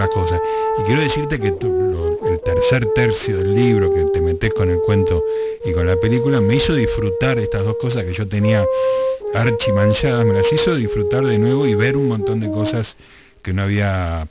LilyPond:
\new Staff \with { instrumentName = "horn" } { \time 4/4 \tempo 4 = 150 a'2.~ a'8 g'8 | fis'4 gis'8 a'8 b'4 a'4 | g'2. a'4~ | a'2 ais'2~ |
ais'1~ | ais'4 c''2 gis'8 ais'8 | c''4 ais'2 gis'4~ | gis'2~ gis'8 g'8 dis'4 | }